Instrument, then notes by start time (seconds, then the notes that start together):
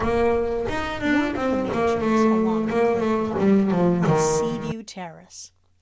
double bass
0.00 A#3
0.68 D#4
1.01 D4
1.35 C4
1.72 A#3
2.01 A3
2.69 A#3
3.00 A3
3.38 G3
3.70 F3
4.06 D#3